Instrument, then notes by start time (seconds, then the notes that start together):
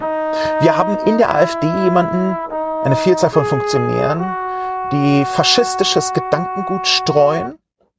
trombone
0.00 D#4
1.25 E4
2.49 D#4
3.33 G#4
4.18 F#4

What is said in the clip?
Wir haben in der AfD jemanden, eine Vielzahl von Funktionären, die faschistisches Gedankengut streuen